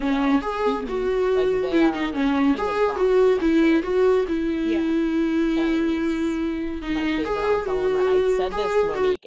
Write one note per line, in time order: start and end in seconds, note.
0.00 0.41 C#4
0.41 0.84 G#4
0.88 1.71 F#4
1.71 1.92 E4
1.93 2.13 D#4
2.13 2.55 C#4
2.57 2.96 G#4
2.96 3.38 F#4
3.40 3.83 E4
3.83 4.25 F#4
4.27 6.82 E4
6.82 7.24 D#4
7.24 7.65 G#4
7.65 8.50 F#4
8.51 8.94 G#4
8.94 9.15 F#4